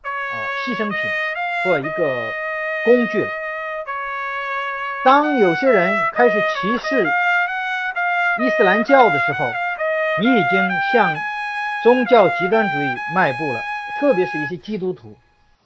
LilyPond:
\new Staff \with { instrumentName = "trumpet" } { \time 4/4 \tempo 4 = 132 cis''2 dis''4 f''4 | dis''1~ | dis''8 cis''2. fis''8~ | fis''8 e''4 dis''4 cis''8 dis''8 f''8~ |
f''8 fis''4 f''4 dis''4 f''8~ | f''8 fis''8 f''8 dis''4 f''4 g''8~ | g''8 gis''2 f''4 g''8~ | g''8 gis''2.~ gis''8 | }